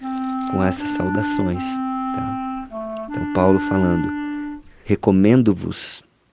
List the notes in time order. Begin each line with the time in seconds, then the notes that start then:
0.00 C4
0.77 D4
1.51 C4
2.70 A3
3.08 D4